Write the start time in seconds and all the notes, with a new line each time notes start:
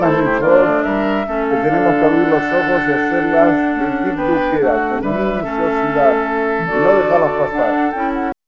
0.00 A3 E4 A4 C5
0.25 G4
0.40 A#3 D4 F4 D5
0.63 A3
0.83 G3 A#4 E5
1.26 A3 C#4 A4
1.48 F5
1.65 D3 D4
2.09 F#5
3.35 D4
3.76 C#4
4.16 B3 B4 G5
4.59 A3 F#4 F#5
5.01 G3 B4 E5
5.42 A3 C#4 A4
6.67 D3 F#4 D5
7.50 D4 F#5
7.91 C#4 E4 G5
8.13 F#5